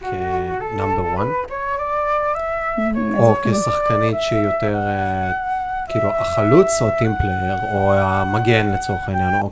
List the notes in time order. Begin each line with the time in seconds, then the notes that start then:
0.01 F#4
0.59 A4
1.16 B4
1.49 C#5
1.77 D5
2.34 E5
2.94 C#5
3.51 D5
4.11 E5
4.71 F#5
5.87 E5
7.04 F#5
9.12 G5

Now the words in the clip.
כ number 1? או כשחקנית שהיא יותר, אה, כאילו, החלוץ או ה team player, או המגן לצורך העניין, או